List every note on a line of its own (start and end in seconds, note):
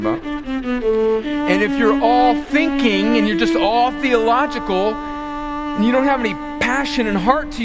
0.01 0.22 E4
0.23 0.43 D4
0.43 0.63 C4
0.63 0.81 B3
0.81 1.22 A3
1.23 1.64 D4
1.64 2.02 C#4
2.02 2.43 D4
2.49 2.90 C#4
2.90 3.30 D4
3.30 3.71 E4
3.71 7.60 D4